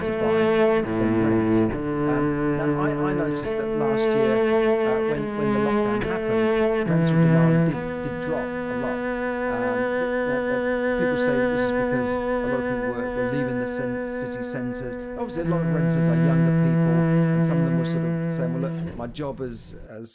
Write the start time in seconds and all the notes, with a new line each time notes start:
0.00 A3
0.83 A2
1.72 D3
3.44 A3
5.15 G#3
6.03 A3
6.86 E3
7.73 B3
15.44 E3